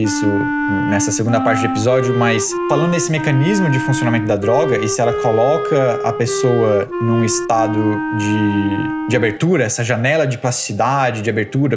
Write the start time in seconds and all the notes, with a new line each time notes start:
0.00 D4
1.22 C4
1.86 G4
2.47 F4
3.13 D#4
4.38 G4
4.99 G#4
6.23 G4
6.88 F4
7.51 D#4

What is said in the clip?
isso nessa segunda parte do episódio, mas falando nesse mecanismo de funcionamento da droga e se ela coloca a pessoa num estado de, de abertura, essa janela de plasticidade, de abertura